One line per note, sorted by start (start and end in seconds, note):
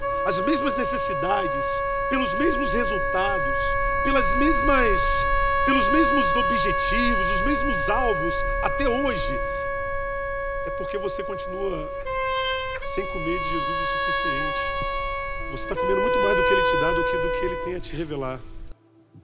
0.00 12.04 C#5
12.04 12.78 C5
12.81 15.75 C#5
15.75 17.72 B4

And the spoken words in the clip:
as mesmas necessidades, pelos mesmos resultados, pelas mesmas, pelos mesmos objetivos, os mesmos alvos até hoje? é porque você continua sem comer de Jesus o suficiente. Você está comendo muito mais do que Ele te dá do que do que Ele tem a te revelar.